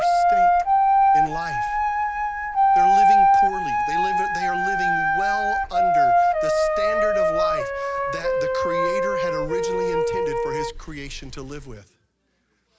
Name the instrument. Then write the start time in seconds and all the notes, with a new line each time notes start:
flute
0.00 F5
0.65 G5
1.28 G#5
2.54 G5
3.48 G#5
4.40 G5
5.72 F5
6.33 D#5
7.58 C#5
8.22 C5
9.48 A#4